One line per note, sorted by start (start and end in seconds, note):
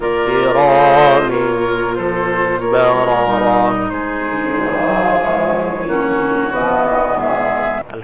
0.00 0.64 A#3
0.00 3.25 F4
0.00 0.66 A#4
0.00 0.65 D5
0.64 1.29 A3
0.64 1.32 C5
0.64 1.29 D#5
1.29 1.97 A#3
1.29 1.97 A#4
1.29 1.94 C#5
1.94 2.61 F3
1.94 2.60 A4
1.94 2.60 C5
2.60 2.93 A#3
2.60 3.90 A#4
2.60 3.25 C#5
2.93 3.26 G#3
3.26 3.91 G3
3.26 5.21 D#4
3.26 3.89 D#5
3.89 4.86 G#3
3.89 5.87 G#4
3.89 5.20 C5
4.86 5.19 F#3
5.21 5.87 F3
5.21 5.86 G#3
5.21 6.54 C#5
5.87 6.50 A#3
5.87 6.52 C#4
5.87 7.18 F#4
6.50 7.15 B3
6.50 7.82 B3
6.50 7.19 D#5
7.16 7.81 G#3
7.16 7.82 G#4
7.16 7.82 E5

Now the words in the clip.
كرام بررة.